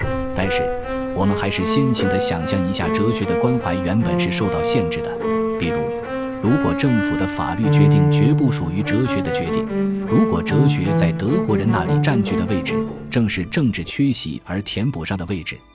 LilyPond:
\new Staff \with { instrumentName = "double bass" } { \time 4/4 \tempo 4 = 149 c'4 b4 c'4 gis4 | a4 b4 c'4 a4 | ais4 c'4 f4 ais4~ | ais4 a4 ais4 c'4 |
cis'4 d'2 d4~ | d2 d'8 cis'8 b8 a8 | g4 a4 d4 e4 | a8 g8 fis8 d8 g8 a8 c'8 a8 | }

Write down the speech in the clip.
但是，我们还是先行的想象一下，哲学的关怀原本是受到限制的，比如。如果政府的法律决定绝不属于哲学的决定，如果哲学在德国人那里占据的位置正是政治缺席而填补上的位置，